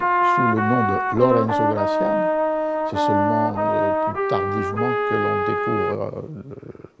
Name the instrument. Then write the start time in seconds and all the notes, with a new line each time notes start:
trombone
0.00 F4
0.56 F#4
1.18 C4
1.49 D4
1.75 D#4
2.93 D4
3.56 D#4
4.14 G4
4.76 G#4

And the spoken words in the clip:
sous le nom de Lorenzo Gracian. C'est seulement euh, plus tardivement que l'on découvre, euh,